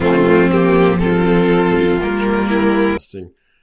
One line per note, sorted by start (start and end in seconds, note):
0.00 2.00 F3
0.00 0.51 A3
0.00 0.99 C4
0.00 0.50 F4
0.51 1.00 A#3
0.51 0.98 G4
0.98 2.00 C4
0.98 2.48 F4
0.98 1.98 A4
2.00 2.98 G3
2.00 2.98 A#3
2.00 2.98 A#4
2.48 2.98 E4